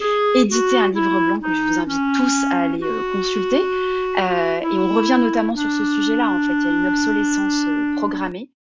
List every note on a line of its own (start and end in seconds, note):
0.00 0.46 G#4
0.49 0.92 F#4
0.92 1.38 E4
1.39 1.85 D#4
1.85 2.77 C#4
2.78 4.60 F#4
4.60 5.52 E4
5.54 8.31 D4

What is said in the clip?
édité un livre blanc que je vous invite tous à aller euh, consulter. Euh, et on revient notamment sur ce sujet-là. En fait, il y a une obsolescence programmée